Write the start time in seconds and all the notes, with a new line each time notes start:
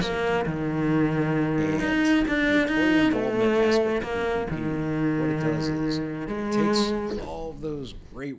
0.00 A#3
0.45 D#3
1.79 D#4
2.27 D4
2.68 D#4
3.12 A3
4.02 A#3
4.50 D#3
6.27 G#3